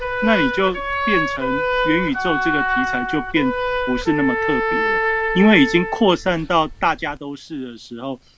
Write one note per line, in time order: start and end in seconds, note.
0.00 0.71 B4
0.73 1.40 C#5
1.40 2.10 B4
2.13 3.34 F#4
3.34 4.05 B4
4.05 6.17 A4